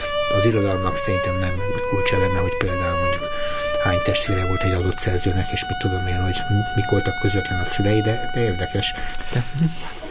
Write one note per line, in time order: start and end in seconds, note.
0.00 0.51 D5
0.53 1.57 C#5
1.57 2.63 B4
2.66 3.18 C#5
3.18 4.24 D5
4.25 4.78 E5
4.80 10.10 F#5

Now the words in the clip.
az irodalomnak szerintem nem kulcseleme, hogy például mondjuk hány testvére volt egy adott szerzőnek, és mit tudom én, hogy mik voltak közvetlen a szülei, de, de érdekes. De...